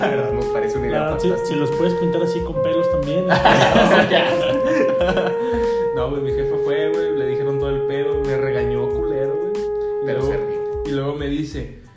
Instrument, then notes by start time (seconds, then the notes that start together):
horn
0.00 G#4
1.05 A#4
2.53 C5
3.04 C#5
4.08 C5
5.08 A#4
6.09 G#4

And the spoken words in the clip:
La verdad, nos parece una idea verdad, si, fantástica. si los puedes pintar así con pelos también. No, güey, mi jefa fue, güey, le dijeron todo el pedo, me regañó culero, güey. Pero luego, se ríe. Y luego me dice,